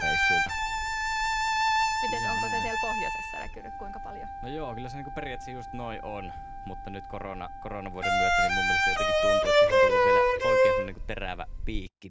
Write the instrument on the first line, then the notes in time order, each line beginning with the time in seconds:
violin
0.00 G5
0.48 A5
3.54 G5
8.02 F5
8.49 G5
8.96 D#5
9.45 D5
9.70 C5
9.89 B4
10.40 C5